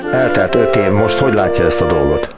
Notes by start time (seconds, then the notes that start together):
0.00 D4 F4 A4 F5
0.25 B4
0.46 C4 G4 C5 E5
0.69 A#3
0.91 A3 F4 F5
1.34 A#3 A#4 D5